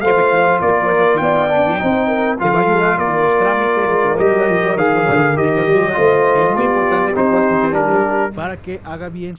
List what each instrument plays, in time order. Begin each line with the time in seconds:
0.00 tuba A3, trombone F4, horn C5, trumpet F5
0.61 tuba A#3, horn A#4, trumpet D5
1.17 tuba B3, horn D5, trumpet G5
1.49 trombone D4
1.78 tuba C4, trombone D#4, horn C5
2.08 horn A#4
2.38 tuba F3, trombone F4, horn A4, trumpet F5
2.97 tuba A#3, horn A#4, trumpet D5
3.86 tuba G#3
4.17 tuba G3, trombone G4, trumpet D#5
4.48 tuba F3
4.75 tuba D#3, trombone G#4, trumpet F5
5.08 tuba D3
5.35 tuba D#3, trombone G4, trumpet D#5
5.66 tuba G3
5.93 tuba A3, trombone F4, horn C5
6.55 tuba B3, horn G4, trumpet D5
7.15 tuba C4, trombone D#4, trumpet C5
7.71 tuba G3, trombone D4, trumpet A#4